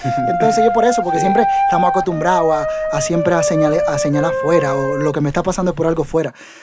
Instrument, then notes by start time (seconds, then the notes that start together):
flute
0.00 F5
1.03 G5
2.07 D#5
3.11 D5
4.12 C5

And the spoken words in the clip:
Entonces yo por eso, porque Sí. siempre estamos acostumbrados a, a siempre a señalar, a señalar fuera o lo que me está pasando es por algo fuera.